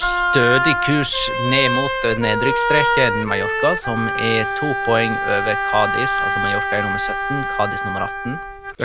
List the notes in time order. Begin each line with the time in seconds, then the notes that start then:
0.00 F4
1.12 C5
2.20 A#4
3.26 A4
3.82 G4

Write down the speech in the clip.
stødig kurs ned mot nedrykksstreken Mallorca, som er to poeng over Cádiz. Altså Mallorca er nummer 17, Cádiz nummer 18. De